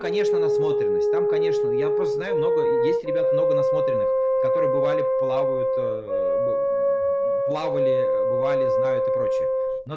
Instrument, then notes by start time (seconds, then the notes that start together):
horn
0.00 G#4
2.26 A#4
3.04 C5
6.06 C#5
7.61 C5